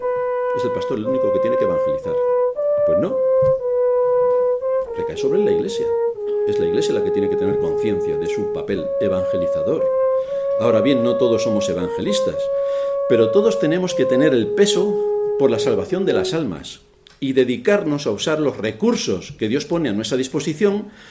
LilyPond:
\new Staff \with { instrumentName = "horn" } { \time 4/4 \tempo 4 = 117 b'2 c''2 | b'4 d''4 c''4 b'4~ | b'4 c''8 ais'8 gis'4 ais'4 | gis'1~ |
gis'4 cis''2 c''4 | cis''2. ais'8 c''8 | cis''2. c''4 | gis'2. fis'4 | }